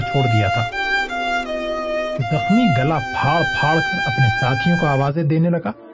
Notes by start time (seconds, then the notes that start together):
0.00 F5
0.71 G5
1.09 F5
1.45 D#5
2.21 F5
2.93 G5